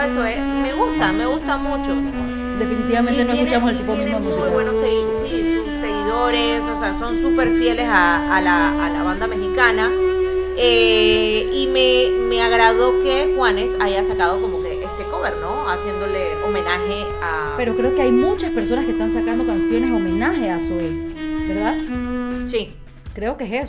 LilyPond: \new Staff \with { instrumentName = "viola" } { \time 4/4 \tempo 4 = 85 b8 cis'8 dis'4 cis'4 b4~ | b2 a4. e'8 | d'2 e'4 d'4~ | d'4 fis'2 f'4 |
fis'1~ | fis'4 gis'2.~ | gis'4 fis'4 e'2~ | e'2 dis'4 b4 | }